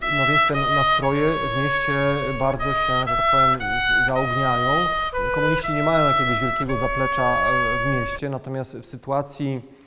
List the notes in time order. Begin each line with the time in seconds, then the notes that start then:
0.01 E5
0.53 D#5
1.02 C#5
2.59 D#5
3.06 E5
3.59 F#5
4.14 D#5
5.12 B4
5.62 E5
6.68 C#5